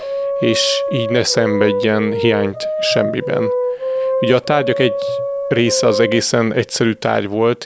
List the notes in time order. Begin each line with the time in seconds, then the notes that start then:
0.00 C#5
1.27 B4
1.89 A#4
2.54 D#5
3.18 B4
3.78 C5
4.41 C#5
5.64 C5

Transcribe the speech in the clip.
és így ne szenvedjen hiányt semmiben. Ugye a tárgyak egy része az egészen egyszerű tárgy volt,